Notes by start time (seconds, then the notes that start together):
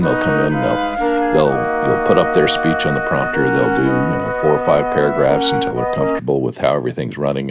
0.00 B3 D#4 F#4 D#5
0.26 A#3
0.50 G#3 B4 F5
0.96 A#3 D4 A#4
1.20 G#4
1.43 D#3 A#3 F#4 D#5
3.10 B3
3.31 A#3 C#4 F#5
3.84 B3 D#5
4.28 B3
5.00 E5
5.24 A#3 C#4 F#5
5.72 B3 D#5
5.96 A#3 C#4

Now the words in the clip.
they'll come in, they'll they'll you'll put up their speech on the prompter. They'll do you know four or five paragraphs until they're comfortable with how everything's running,